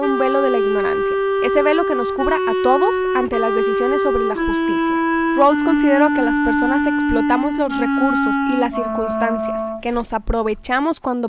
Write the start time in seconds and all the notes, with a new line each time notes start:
0.00 G4
2.17 F#4
3.30 G4
4.35 E4
5.46 D4
7.66 C#4
8.71 A3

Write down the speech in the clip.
un velo de la ignorancia, ese velo que nos cubra a todos ante las decisiones sobre la justicia. Rawls consideró que las personas explotamos los recursos y las circunstancias, que nos aprovechamos cuando